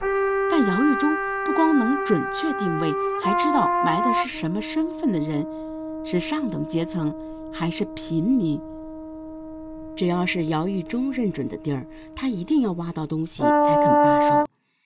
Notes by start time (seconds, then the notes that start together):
0.01 G4
3.22 F4
4.27 D#4
13.40 D4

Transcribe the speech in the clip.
但姚玉忠不光能准确定位，还知道埋的是什么身份的人，是上等阶层还是平民。只要是姚玉忠认准的地儿，他一定要挖到东西才肯罢手。